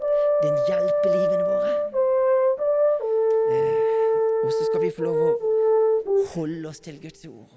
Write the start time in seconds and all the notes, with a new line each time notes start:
0.00 D5
1.93 C5
2.58 D5
3.00 A4
4.98 A#4
5.40 A4
6.05 G4